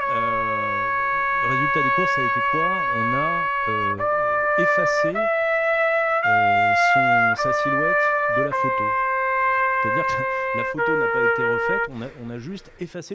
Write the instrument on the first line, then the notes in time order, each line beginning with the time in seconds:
trumpet
0.00 C#5
3.98 D5
5.14 E5
6.22 F5
7.37 D5
8.51 C5
10.77 A#4